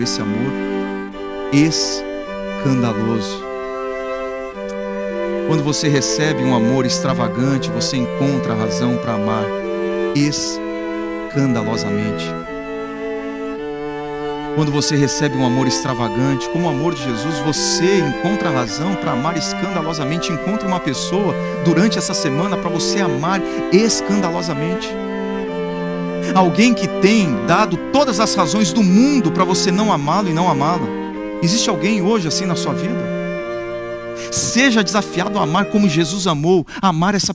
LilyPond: <<
  \new Staff \with { instrumentName = "violin" } { \time 4/4 \tempo 4 = 53 g'4 d''2 e''4 | d''4 c''2 d''4~ | d''4 e''2. | fis''4 a''2 g''4~ |
g''8 f''4 e''4 d''4.~ | d''8 e''2 d''4.~ | d''8 c''4 gis'4 ais'4 c''8~ | c''8 d''2~ d''8 dis''4 | }
  \new Staff \with { instrumentName = "violin" } { \time 4/4 d'4 g'4 b'4 c''4 | b'4 a'4 c''2 | b'8 a'8 b'4 gis'4 a'4~ | a'2 d''4. b'8 |
c''8 d''4. c''4. b'8 | a'8 g'4 a'2 g'8 | f'8 e'4 f'4 dis'4.~ | dis'8 f'2 g'4. | }
  \new Staff \with { instrumentName = "viola" } { \time 4/4 b4 d'4 g'2~ | g'8 f'8 e'4 g'4 a'4 | g'8 f'8 e'4 b4 cis'4 | d'4. e'8 f'4 d'8 f'8 |
e'8 d'8 g'4. a'4 g'8 | f'8 e'8 d'8 c'2 b8~ | b8 c'2 ais4 gis8~ | gis4. ais2~ ais8 | }
  \new Staff \with { instrumentName = "cello" } { \time 4/4 g4 b4 g4 c'4 | g4 a8 g8 f8 e8 f4 | g4 gis4 e4 a4 | d4 d'8 c'8 ais4 b8 g8 |
a8 b8 g8 c'4 f4 g8~ | g8 c'8 b8 a8 g8 f4 g8~ | g8 c4 f4 g4 gis8~ | gis8 f4 ais,4 dis4. | }
>>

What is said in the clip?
esse amor escandaloso. Quando você recebe um amor extravagante, você encontra a razão para amar escandalosamente. Quando você recebe um amor extravagante, como o amor de Jesus, você encontra a razão para amar escandalosamente. Encontre uma pessoa durante essa semana para você amar escandalosamente. Alguém que tem dado todas as razões do mundo para você não amá-lo e não amá-la. Existe alguém hoje assim na sua vida? Seja desafiado a amar como Jesus amou, amar essa